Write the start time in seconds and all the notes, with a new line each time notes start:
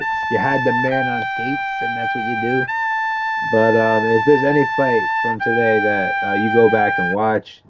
0.00 A5
0.90 G5
2.67 A5
5.39 G5